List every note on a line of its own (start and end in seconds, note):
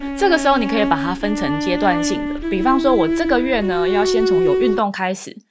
0.00 1.19 C#4
1.21 2.41 D4
2.42 3.60 E4
3.60 4.79 F#4